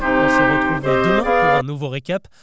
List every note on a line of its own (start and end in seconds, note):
0.00 0.81 C3
0.00 0.81 D#4
0.00 0.81 G4
0.00 0.80 C5
0.82 1.23 C4
0.82 1.21 G4
0.82 1.23 C5
0.82 1.24 D#5
1.21 1.61 B3
1.21 1.61 G#4
1.21 1.61 D5
1.21 1.61 F5